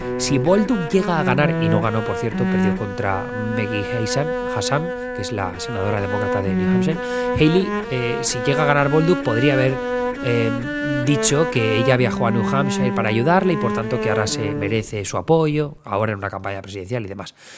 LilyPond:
\new Staff \with { instrumentName = "cello" } { \time 4/4 \tempo 4 = 130 b,4 b8 ais8 gis8 fis8 e4 | ais4 fis4 b2~ | b1 | ais4 b4 fis4 b4 |
ais8 gis8 ais4 b4 cis'4 | d'4 b4 cis'4 d'4 | a8 b8 c'4 g2~ | g4 gis4 a4 d4 | }